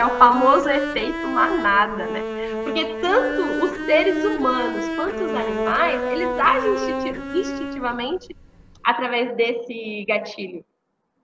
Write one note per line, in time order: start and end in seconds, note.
0.00 0.32 B3
0.32 0.63 C#4
0.63 0.97 D4
1.01 1.69 E4
1.69 3.06 A3
3.06 3.74 D4
3.75 4.40 D#4
4.40 5.08 E4
5.10 5.75 A3
5.75 6.43 B3
6.46 7.14 C4
7.16 7.84 C#4